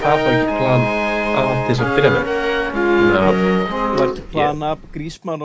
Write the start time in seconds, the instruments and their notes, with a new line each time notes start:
0.00 trombone D#4, cello D#4, viola A#4, oboe G5
0.47 cello G#3, viola C5, oboe G#5
1.76 trombone C#4, cello C#4, viola G#4, oboe F5
2.02 cello B3
2.24 cello A#3, viola A#4, oboe F#5
2.72 cello G#3, viola F4, oboe F5
3.19 cello F#3, viola A#4, oboe D#5
3.67 cello G#3, trombone C4, viola G#4
3.92 viola F#4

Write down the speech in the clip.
það þá ekki plan A til þess að byrja með? Þannig að Var ekki plan A, Grísmann